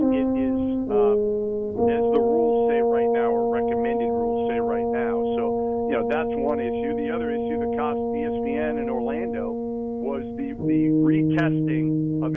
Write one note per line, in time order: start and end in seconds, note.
0.00 0.87 C4
0.87 1.75 G#3
1.77 10.59 A#3
10.59 12.35 D#3